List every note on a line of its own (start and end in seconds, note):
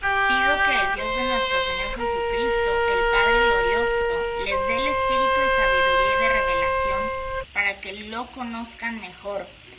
0.02 0.97 G4
0.97 1.96 C5
1.98 4.46 A#4
4.50 7.44 C5